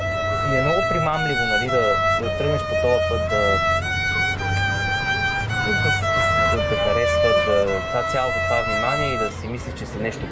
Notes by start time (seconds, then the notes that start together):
0.00 E5
1.14 F#5
1.67 E5
2.22 D#5
3.29 E5
3.81 F#5
4.38 G5
5.49 F#5
6.01 E5
6.56 D5
7.67 E5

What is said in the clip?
и е много примамливо, нали, да, да тръгнеш по този път, да, да, да, да харесва да, това, цялото това внимание и да си мислиш, че си нещо